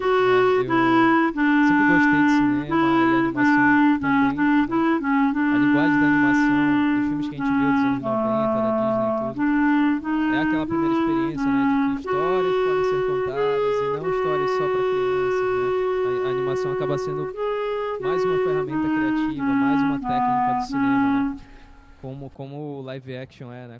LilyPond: \new Staff \with { instrumentName = "clarinet" } { \time 4/4 \tempo 4 = 90 fis'4 e'4 d'2 | e'4 d'4 cis'8 d'8 e'8 cis'8 | d'2. cis'4 | a2 d'4 dis'4 |
e'4 cis'4 fis'2 | gis'4 fis'2.~ | fis'2 gis'4 fis'4 | dis'4 cis'4 b4 cis'4 | }